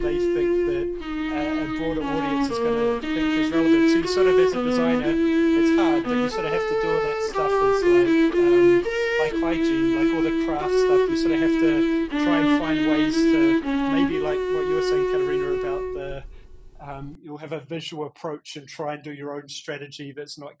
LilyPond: \new Staff \with { instrumentName = "viola" } { \time 4/4 \tempo 4 = 119 f'2 dis'2 | cis'4 ais4 dis'4 e'4 | fis'4 b4 e'2 | b8 a'2 g'4 f'8 |
e'8 f'4 ais'4 e'4.~ | e'4 fis'4 e'2 | d'4 dis'4 e'4 cis'4 | fis'1 | }